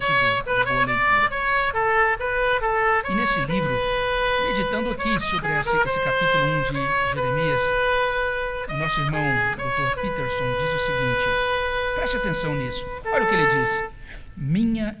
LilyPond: \new Staff \with { instrumentName = "oboe" } { \time 4/4 \tempo 4 = 138 cis''4 b'8 cis''8 d''4 cis''4 | a'4 b'4 a'4 cis''4 | b'2.~ b'8 cis''8 | dis''8 gis'8 ais'8 c''2 cis''8~ |
cis''8 b'2.~ b'8 | dis''4 gis'4 cis''4 b'4~ | b'1~ | b'2 a'2 | }